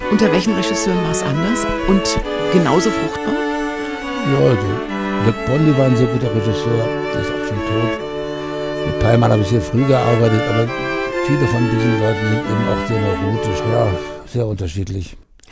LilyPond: <<
  \new Staff \with { instrumentName = "violin" } { \time 4/4 \tempo 4 = 135 b'4 cis''4 dis''4 e''4 | cis''4 d''4 e''4 fis''4~ | fis''2. e''4~ | e''2 d''2~ |
d''4 cis''4 d''2~ | d''2 e''4 f''4 | g''4 a''4. g''8 fis''4 | e''2 d''2 | }
  \new Staff \with { instrumentName = "violin" } { \time 4/4 fis'8 gis'8 a'2 b'4~ | b'8 a'8 gis'4 a'2~ | a'4 cis''4 fis'4 b'4 | a'1~ |
a'1~ | a'2 cis''4 d''4 | c''2 a'2 | b'4 a'2. | }
  \new Staff \with { instrumentName = "viola" } { \time 4/4 d'4 e'4 fis'4 e'4~ | e'4 d'4 e'4 d'4~ | d'4 cis'4 d'2 | cis'2 fis'2~ |
fis'4 e'4 fis'2~ | fis'2 a'2 | g'4 f'4 e'4 d'4~ | d'4 cis'4 fis'2 | }
  \new Staff \with { instrumentName = "cello" } { \time 4/4 b4 a4 gis8 fis8 gis4 | a4 b4 cis'4 d'4~ | d'8 cis'8 b8 ais8 b8 a8 g4 | a2 d2 |
d'4 a4 d2~ | d2 a4 d'4 | e'4 f'4 cis'4 d'4 | g4 a4 d2 | }
>>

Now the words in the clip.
Unter welchen Regisseuren war es anders und genauso fruchtbar? Ja, also Dirk Bondi war ein sehr guter Regisseur, der ist auch schon tot. Mit Peimann habe ich sehr früh gearbeitet, aber viele von diesen Leuten sind eben auch sehr neurotisch, ja, sehr unterschiedlich.